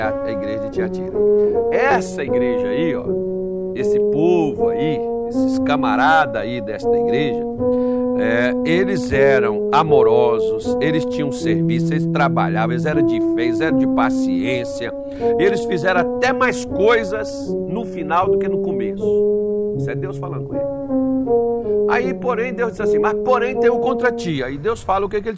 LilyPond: \new Staff \with { instrumentName = "tuba" } { \time 4/4 \tempo 4 = 79 cis'4 fis8 gis8 ais8 fis8 b4 | fis4 gis4 ais4 c'4 | cis'4 ais4 b2 | gis4 a4 b4 e4~ |
e4 e'4 c'4 cis'4 | ais4 b4 cis'4 fis4 | g4 gis4 cis4 cis'8 c'8 | ais8 gis8 fis4 gis4 ais4 | }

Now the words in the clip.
a, a igreja de Tiatira. Essa igreja aí, ó, esse povo aí, esses camaradas aí desta igreja, é, eles eram amorosos, eles tinham serviço, eles trabalhavam, eles eram de fé, eles eram de paciência, eles fizeram até mais coisas no final do que no começo. Isso é Deus falando com ele. Aí, porém, Deus disse assim: Mas, porém, tem o contra ti. Aí Deus fala o que, que ele